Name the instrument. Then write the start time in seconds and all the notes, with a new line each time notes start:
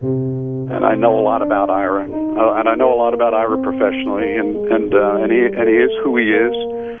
tuba
0.01 C3
0.69 C4
1.38 D4
2.11 D#4
2.79 A#3
3.48 C4
4.18 A#3
4.53 G#3
4.89 G3
5.58 A3
6.30 A#3